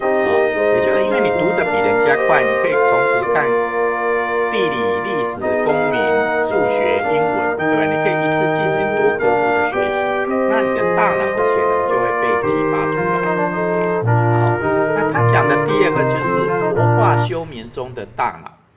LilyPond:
<<
  \new Staff \with { instrumentName = "trumpet" } { \time 4/4 \tempo 4 = 111 dis''2 f''2 | dis''4 f''4 d''2~ | d''2 dis''8 f''8 fis''4 | f''2 g''2~ |
g''4 f''4 g''4 dis''4~ | dis''2 d''4 c''4~ | c''2 ais'2 | d''4 c''2 ais'4 | }
  \new Staff \with { instrumentName = "horn" } { \time 4/4 g'4 c''2 ais'4 | c''2 ais'2~ | ais'2 gis'4 ais'4 | b'4 ais'2.~ |
ais'2 d''4 c''4~ | c''2~ c''8 ais'4.~ | ais'4 a'4 f'4 g'8 a'8 | ais'2 a'4 f'4 | }
  \new Staff \with { instrumentName = "trombone" } { \time 4/4 dis'2. d'4 | g'4 f'2.~ | f'2 dis'2~ | dis'4 d'4 dis'2~ |
dis'4 d'4 g'2 | gis'8 g'8 f'2 g'4 | f'8 dis'16 d'16 dis'4 d'4 dis'4 | f'4 g'8 dis'8 c'8 f'16 dis'16 d'4 | }
  \new Staff \with { instrumentName = "tuba" } { \time 4/4 c'8 ais8 gis8 g8 gis8 f8 ais4~ | ais4 a4 ais2~ | ais2 b4 ais4 | gis4 ais4 dis2 |
g8 gis8 ais4 b4 c'4 | f8 g8 a4 ais4 dis4 | f2 ais,4 dis4 | ais,8 d8 dis8 c8 f4 ais,4 | }
>>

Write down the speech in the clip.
啊。也就是因为你读的比人家快，你可以同时看地理、历史、公民、数学、英文，对不对？你可以一次进行多科目的学习，那你的大脑的潜能就会被激发出来。OK，好，那他讲的第二个就是活化休眠中的大